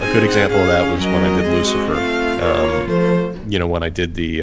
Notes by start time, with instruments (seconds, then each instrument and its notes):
0.00 cello C4, viola D#4, violin G#4 G#5
0.28 violin F#5
0.49 viola C#4, cello C#4, violin F5
0.98 cello F#3, violin A#4 D#5
1.42 cello G#3, viola C4, violin G#4
1.64 violin F#4
1.91 cello A3, violin F4 F5
2.38 cello A#3, viola A#3, violin C#5
2.87 cello F3, viola A3, violin C5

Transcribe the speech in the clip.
a good example of that was when I did Lucifer. Um, you know, when I did the